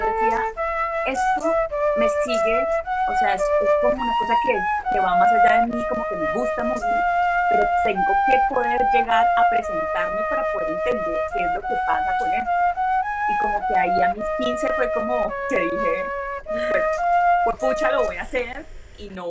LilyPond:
\new Staff \with { instrumentName = "flute" } { \time 4/4 \tempo 4 = 106 a'4 e''4 fis''8 e''8 d''4 | e''4 fis''4 d''4 ais''4 | gis''8 fis''8 f''4 dis''2 | f''2 g''4 gis''8 g''8 |
f''4 dis''2. | f''8 fis''4. f''8 fis''8 gis''4 | fis''8 f''8 dis''2 cis''4~ | cis''4 dis''4 f''4 dis''4 | }